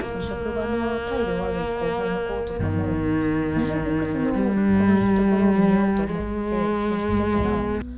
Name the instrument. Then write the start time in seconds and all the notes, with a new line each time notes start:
cello
0.00 A#3
2.59 D#3
4.34 G3
6.08 G#3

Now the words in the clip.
その職場の態度悪い後輩の子とかもなるべくそのこのいいところを見ようと思って接してたら